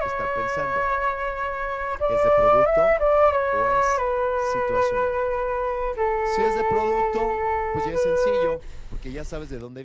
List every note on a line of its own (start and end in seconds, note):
0.00 1.98 C#5
2.00 2.65 D5
2.65 2.98 E5
2.99 3.32 D5
3.32 3.97 C#5
3.97 5.95 B4
5.96 7.93 A4
7.93 8.59 B4